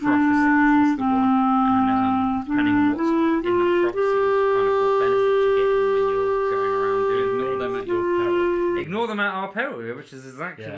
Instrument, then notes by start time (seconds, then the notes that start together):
clarinet
0.00 D4
0.97 C4
2.45 D4
2.95 E4
3.42 F4
3.93 G4
7.86 F4